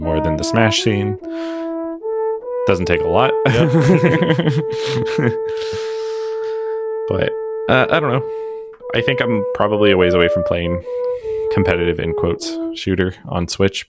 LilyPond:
\new Staff \with { instrumentName = "horn" } { \time 4/4 \tempo 4 = 150 dis'4 e'4 fis'4 e'4~ | e'4 a'4 b'4 a'4~ | a'4 b'2 a'4~ | a'1~ |
a'1~ | a'2 b'2 | c''4 d''4. c''8 b'4 | a'2 gis'4 e'4 | }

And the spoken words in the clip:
more than the Smash scene. Doesn't take a lot. but uh, I don't know. I think I'm probably a ways away from playing competitive, in quotes, shooter on Switch,